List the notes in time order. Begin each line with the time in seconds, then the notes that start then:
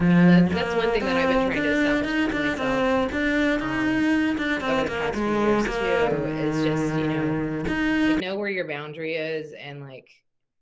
0.00 F3
0.52 A#3
1.00 C4
1.54 D4
2.04 D#4
2.32 D4
2.57 C4
3.11 D4
3.59 D#4
4.37 D4
4.61 C4
4.87 A#3
5.14 G#3
5.67 A#3
6.11 D#3
7.67 D#4